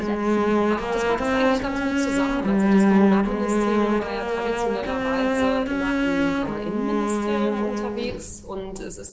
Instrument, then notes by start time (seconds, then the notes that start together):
cello
0.00 G#3
0.79 A#3
1.18 C4
1.62 C#4
2.43 G3
3.24 G#3
4.02 A#3
4.86 C4
5.66 C#4
6.46 G#3